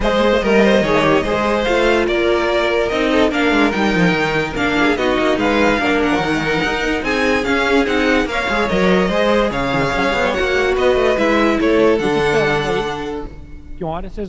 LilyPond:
<<
  \new Staff \with { instrumentName = "violin" } { \time 4/4 \tempo 4 = 145 dis''1 | f''4 d''2 dis''4 | f''4 g''2 f''4 | dis''4 f''4. fis''4.~ |
fis''4 gis''4 f''4 fis''4 | f''4 dis''2 f''4~ | f''4 fis''4 dis''4 e''4 | cis''4 fis''2. | }
  \new Staff \with { instrumentName = "violin" } { \time 4/4 c''4 ais'8 c''8 cis''4 c''4~ | c''4 ais'2~ ais'8 a'8 | ais'2.~ ais'8 gis'8 | fis'4 b'4 ais'2~ |
ais'4 gis'2. | cis''2 c''4 cis''4~ | cis''2 b'2 | a'1 | }
  \new Staff \with { instrumentName = "viola" } { \time 4/4 gis'4 ais'4 gis'8 g'8 gis'4 | f'2. dis'4 | d'4 dis'2 d'4 | dis'2 d'4 dis'4~ |
dis'2 cis'4 dis'4 | ais'8 gis'8 ais'4 gis'2~ | gis'4 fis'2 e'4~ | e'4 d'2. | }
  \new Staff \with { instrumentName = "cello" } { \time 4/4 gis4 g4 dis4 gis4 | a4 ais2 c'4 | ais8 gis8 g8 f8 dis4 ais4 | b8 ais8 gis4 ais4 dis4 |
dis'4 c'4 cis'4 c'4 | ais8 gis8 fis4 gis4 cis4 | cis'8 b8 ais4 b8 a8 gis4 | a4 d2. | }
>>